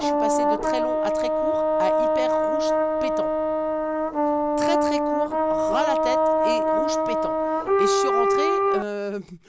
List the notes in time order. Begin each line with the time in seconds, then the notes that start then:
0.00 D4
0.61 D#4
4.12 D4
5.29 D#4
7.66 G4